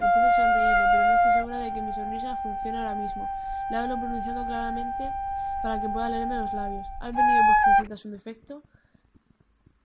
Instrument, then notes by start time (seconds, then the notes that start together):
flute
0.00 F5
1.42 G5
7.15 G#5
7.63 G5